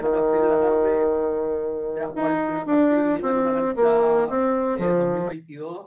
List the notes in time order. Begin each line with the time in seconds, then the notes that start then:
0.00 D#3
2.15 D#4
2.66 D4
3.22 C4
3.75 A#3
4.28 C4
4.78 F3